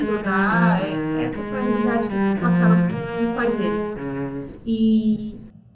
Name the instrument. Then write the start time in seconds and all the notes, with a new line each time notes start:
cello
0.00 G#3
0.24 G3
0.52 F3
0.80 D#3
1.35 G#3
2.10 G3
2.40 F3
2.90 A#3
3.44 G#3
3.96 C#3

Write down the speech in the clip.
estudar. É, essa foi a realidade que passaram para os pais dele. E